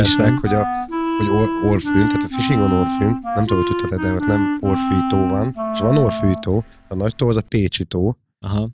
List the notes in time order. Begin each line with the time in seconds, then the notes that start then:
0.00 D4
0.41 B3
0.88 E4
1.81 D4
2.29 C4
3.22 A#3
3.46 F4
3.93 D#4
4.16 D4
4.60 C4
5.53 A3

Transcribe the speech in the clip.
is van. hogy a hogy or, orfűn, tehát a Fishingon orfűn, nem tudom, hogy tudtad de ott nem orfűi tó van, és van orfűi tó, a nagy tó az a Pécsi tó, Aha.